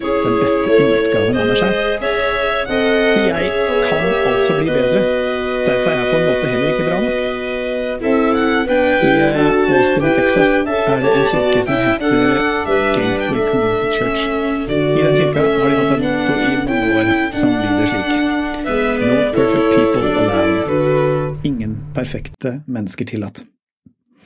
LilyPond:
<<
  \new Staff \with { instrumentName = "violin" } { \time 4/4 \tempo 4 = 90 cis''2 dis''4 e''4 | fis''4 e''2 dis''4~ | dis''1 | e''8 fis''8 g''4 a''4 g''4 |
a''4. g''8 fis''4 e''8 fis''16 g''16 | e''2 d''4 e''4 | fis''4 g''4 fis''2 | e''8 d''8 cis''4 d''4 b'4 | }
  \new Staff \with { instrumentName = "clarinet" } { \time 4/4 gis'4 cis''4 c''4 cis''4 | dis''4 cis''2 b'4~ | b'1 | a'4 b'4 a'8 c''8 b'4 |
e''8 cis''8 d''8 e''8 a'4 b'4 | a'1~ | a'1 | b'4 a'2. | }
  \new Staff \with { instrumentName = "viola" } { \time 4/4 e'2 gis'2 | a'4 gis'4 g'4 fis'4~ | fis'1 | e'4 d'8 e'8 fis'4 g'4 |
a'8 g'8 fis'8 e'8 d'2~ | d'4 cis'4 fis'4 cis'4 | d'4 e'4 d'2 | b4 e'4 d'8 e'8 fis'4 | }
  \new Staff \with { instrumentName = "tuba" } { \time 4/4 cis'4 a4 gis4 cis'4 | c'4 cis'8 b8 ais4 b4~ | b1 | c'4 b8 g8 d'4 e'8 d'8 |
cis'8 a8 b8 cis'8 d'4 g4 | a2 d4 a4 | b4 cis'4 d'2 | gis4 a4 fis4 d4 | }
>>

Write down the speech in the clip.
den beste utgaven av meg sjæl. Så jeg kan altså bli bedre. Derfor er jeg på en måte heller ikke bra nok. I eh, Austin i Texas er det en kirke som heter Gateway Community Church. I den kirka har de hatt et motto i mange år som lyder slik No perfect people allowed. Ingen perfekte mennesker tillatt.